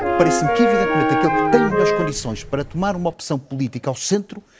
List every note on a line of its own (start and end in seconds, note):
0.00 0.21 C#4
0.00 0.43 F4
0.00 0.42 G#4
0.00 0.86 F5
0.21 0.43 C4
0.43 0.85 A#3
0.43 1.29 A#4
0.43 1.27 C#5
0.85 1.26 D#4
0.85 1.68 G5
1.26 1.68 D#3
1.26 1.49 G#4
1.26 1.48 C5
1.49 1.70 G4
1.49 1.70 A#4
1.68 2.12 G#3
1.68 2.13 G#4
1.68 2.12 C5
1.68 2.11 D#5